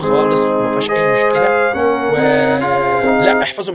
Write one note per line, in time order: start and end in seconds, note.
0.00 1.73 G#3
0.00 0.86 C4
0.00 0.88 D#4
0.00 0.88 G#4
0.88 1.73 G#4
0.88 1.74 C5
0.88 1.31 D#5
1.34 1.74 F5
1.73 2.15 A#3
1.73 2.16 C#4
1.73 2.59 A#4
1.73 2.59 F#5
2.15 2.58 C4
2.15 2.60 D#4
2.58 3.01 C#4
2.58 3.03 F4
2.58 3.44 G#4
2.58 3.44 F5
3.02 3.44 C4
3.02 3.44 D#4